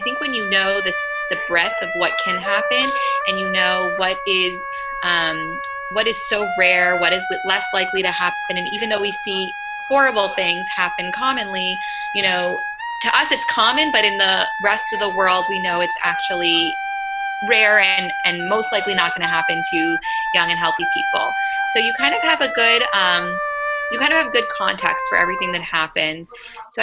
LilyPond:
\new Staff \with { instrumentName = "trumpet" } { \time 4/4 \tempo 4 = 75 d''2 e''4 d''8 cis''8 | d''4 cis''2. | f''4 fis''4 gis''2~ | gis''1 |
ais''4 a''2. | g''2. fis''4 | g''4 a''4 g''4. f''8 | e''8 d''2~ d''8 c''4 | }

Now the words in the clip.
think when you know this the breadth of what can happen and you know what is um, what is so rare, what is less likely to happen. And even though we see horrible things happen commonly, you know, to us it's common, but in the rest of the world, we know it's actually rare and and most likely not going to happen to young and healthy people. So you kind of have a good um, you kind of have good context for everything that happens. So